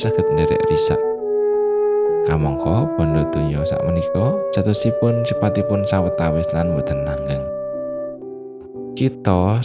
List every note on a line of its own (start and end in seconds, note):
0.00 1.18 A4
1.18 2.35 G#4
2.35 3.53 E4
3.55 4.71 C#5
4.71 8.22 D5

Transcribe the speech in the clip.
saged nderek risak Kamangka bondo donya sak menika jatosipun sipatipun sawetawis lan boten langgeng. Kita